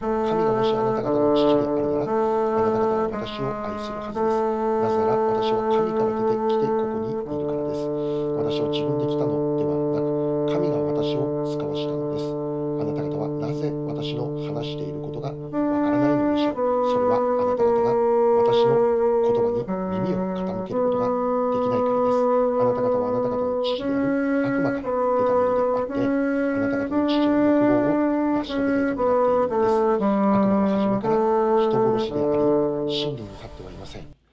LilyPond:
\new Staff \with { instrumentName = "bassoon" } { \time 4/4 \tempo 4 = 58 a4 d4 a4 gis4 | a2. d4~ | d1~ | d2. d'4 |
b4 ais2 fis4 | b2. cis'4 | b4 cis'4 d'4. cis'8 | b8 a8 g4 a4 d4 | }